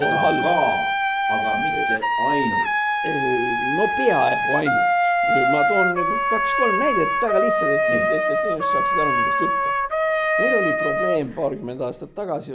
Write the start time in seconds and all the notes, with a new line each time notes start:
0.00 G5
2.01 A#5
2.65 G#5
4.65 F5
5.95 C#5
7.27 D#5
8.59 C#5
9.90 D#5